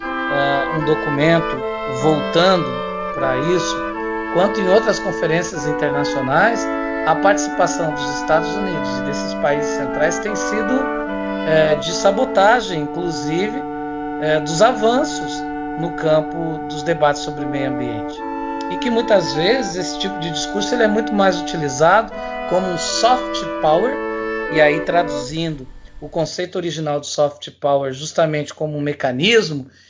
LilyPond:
<<
  \new Staff \with { instrumentName = "flute" } { \time 4/4 \tempo 4 = 76 c''4. d''8 e''4 d''4~ | d''4 cis''2 b'4 | e''4 fis''2 e''4~ | e''4 d''4 e''2 |
fis''1~ | fis''2. a''4~ | a''8 g''8 fis''2. | e''4 d''4 cis''4 b'8 cis''16 d''16 | }
  \new Staff \with { instrumentName = "oboe" } { \time 4/4 g'4 a'8 b'8 c''2 | b'4 a'2 fis'8 gis'8 | a'2 b'2 | a'8 g'8 fis'4 b'4 a'4~ |
a'1~ | a'1~ | a'1 | b'2 a'2 | }
  \new Staff \with { instrumentName = "clarinet" } { \time 4/4 e'2 a'2 | e'2. d'4 | e'4 d'2. | cis'4 d'2 cis'4 |
d'1~ | d'2. e'8. d'16 | e'4 d'2. | b4 e'2 fis'8 d'8 | }
  \new Staff \with { instrumentName = "bassoon" } { \time 4/4 c'8 b8 a4. g8 fis4 | gis4 a2 b4 | cis'4 d'8 cis'8 b8 a8 g4 | a4 b8 a8 g4 a4 |
d1~ | d2 d'4 cis'4~ | cis'4 d'2. | gis2 a4 d'8 b8 | }
>>